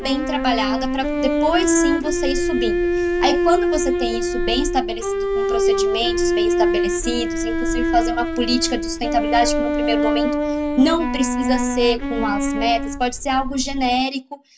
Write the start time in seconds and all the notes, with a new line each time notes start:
0.00 C4
1.02 D4
1.50 E4
2.04 F4
5.01 G4
6.02 F4
7.02 E4
9.01 D4
10.98 B3
12.00 C#4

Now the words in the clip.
bem trabalhada para depois sim você ir subindo. Aí, quando você tem isso bem estabelecido, com procedimentos bem estabelecidos, inclusive fazer uma política de sustentabilidade que no primeiro momento não precisa ser com as metas, pode ser algo genérico